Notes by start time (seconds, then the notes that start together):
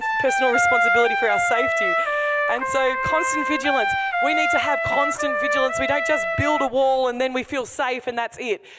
0.00 A5
0.27 G5
0.53 F5
1.04 G5
1.28 F5
1.54 E5
2.05 D5
2.60 C5
3.63 G5
4.12 F5
4.63 E5
5.17 D5
5.68 E5